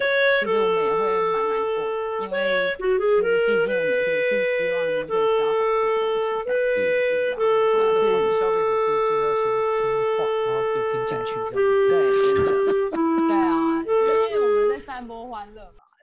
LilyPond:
\new Staff \with { instrumentName = "clarinet" } { \time 4/4 \tempo 4 = 130 cis''4 a'2.~ | a'4 cis''4 fis'8 gis'8 ais'4 | b'2. a'4~ | a'2 b'2 |
a'1~ | a'1~ | a'4 g'2. | e'2 a'4 gis'4 | }